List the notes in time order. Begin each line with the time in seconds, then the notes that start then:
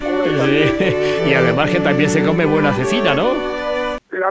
0.00 D4 F#4 D5
0.41 E4 G4
0.78 D3 F#4 A4
1.17 E3 G4
1.59 F#3 D4 A4
2.39 G3 D4 G4 B4
2.79 A3 C#5
3.20 B3 F#4 D5
3.57 B4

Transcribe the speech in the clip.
cura. Sí. Y además que también se come buena cecina, ¿no? La